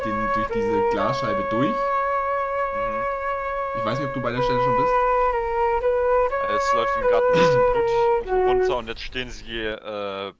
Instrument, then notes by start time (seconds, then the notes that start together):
flute
0.00 C#5
0.49 A#4
0.98 C#5
4.35 B4
5.32 A#4
5.80 B4
6.30 C#5
7.02 B4
7.73 A#4
8.24 F#4